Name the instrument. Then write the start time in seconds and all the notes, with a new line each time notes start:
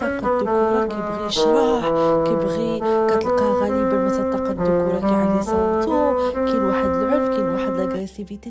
bassoon
0.00 C#4
0.22 B3
0.44 A3
0.87 G#3
1.35 D#3
1.79 E3
2.79 A3
3.22 B3
3.67 C4
4.57 F3
5.00 G3
5.45 A3
5.87 B3
6.32 C4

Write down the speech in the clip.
طاقه الذكوره كيبغي يشرح كيبغي كتلقى غالبا مثلا طاقه الذكوره كيعلي صوتو. كاين واحد العنف كاين واحد l'agressivité